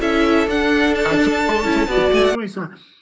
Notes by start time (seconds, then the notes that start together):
0.00 C#4 E4 A4 E5
0.46 D4 F#5
0.94 A5
1.64 C#4 E4
1.87 B3 F#4 D5
2.11 A3 G#5
2.24 F#5